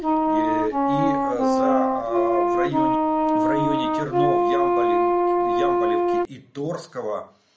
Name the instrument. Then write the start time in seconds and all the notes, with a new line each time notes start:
saxophone
0.00 D#4
0.68 C#4
1.34 C4
2.07 F4
2.68 D#4
4.07 F4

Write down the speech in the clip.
И, и э, за, э, в, районе, в районе Тернов, Ямполевки и Торского